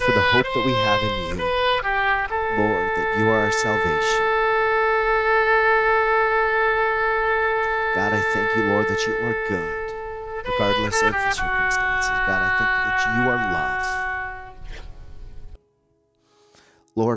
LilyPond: \new Staff \with { instrumentName = "oboe" } { \time 4/4 \tempo 4 = 132 b'4 c''2 b'4 | g'4 a'2.~ | a'1~ | a'1~ |
a'1~ | a'2. b'4 | a'8 g'8 fis'2.~ | fis'1 | }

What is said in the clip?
for the hope that we have in you. Lord, that you are our salvation. God, I thank you, Lord, that you are good, regardless of the circumstances. God, I thank you that you are love. Lord,